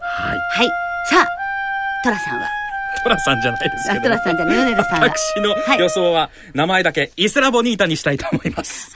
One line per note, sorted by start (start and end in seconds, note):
0.00 1.36 F5
1.36 2.04 G5
2.04 2.70 G#5
2.70 4.07 G5
4.09 5.09 F5
5.09 6.11 D#5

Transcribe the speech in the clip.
はい。はい。さあ、トラさんは？トラさんじゃないですけどトラさんじゃない米田さんは私の予想は、名前だけ、イスラボニータにしたいと思います。